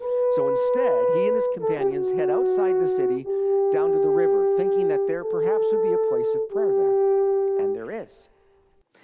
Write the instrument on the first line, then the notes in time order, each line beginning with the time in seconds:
horn
0.00 B4
1.60 A4
1.78 G4
1.91 F#4
3.24 G4
5.21 A4
6.50 G4